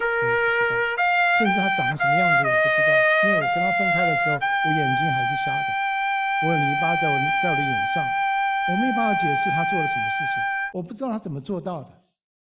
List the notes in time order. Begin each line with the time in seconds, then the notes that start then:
0.00 A#4
0.97 F5
1.45 G5
1.99 F5
2.44 D#5
3.41 F5
4.40 G5